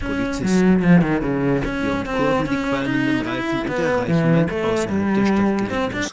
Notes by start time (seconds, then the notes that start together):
0.01 C#4
0.42 F#3
0.82 F3
1.01 D#3
1.21 C#3
1.64 C#4
2.05 C4
2.45 C#4
2.85 D#4
3.25 E4
3.67 B3
4.07 E3
4.50 A3
4.88 G3
5.69 C4
5.92 D4